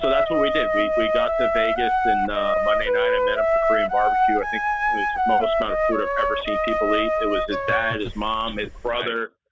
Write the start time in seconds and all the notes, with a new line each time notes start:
0.00 E5
0.25 D#5
1.26 E5
1.75 F#5
2.32 D#5
2.85 B4
3.36 E5
3.88 F#5
4.40 G#5
5.16 F#5
5.40 E5
5.67 D#5
5.91 C#5
6.44 D#5
7.49 C#5